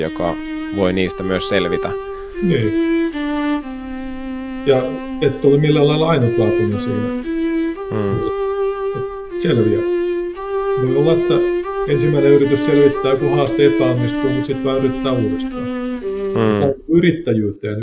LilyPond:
\new Staff \with { instrumentName = "viola" } { \time 4/4 \tempo 4 = 116 dis'2 g'2~ | g'8 f'8 e'4 d'4 c'4~ | c'1 | f'4 b4 e'4 g'4~ |
g'2 f'2 | g'4 f'4. g'8 f'8 e'8 | d'4 g'8 f'8 e'4 d'4 | c'2 b4 g4 | }